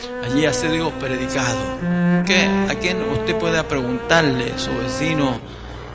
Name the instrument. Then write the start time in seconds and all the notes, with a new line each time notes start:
cello
0.00 B3
0.90 C4
1.80 F3
2.25 G3
2.69 A3
3.59 A#3
4.48 C4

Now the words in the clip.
allí ha sido predicado, porque a quien usted pueda preguntarle, su vecino